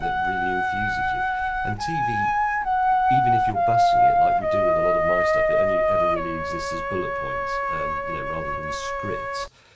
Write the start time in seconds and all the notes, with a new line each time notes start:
0.00 F#5
1.78 G#5
2.63 F#5
3.53 F5
4.41 D#5
6.16 C#5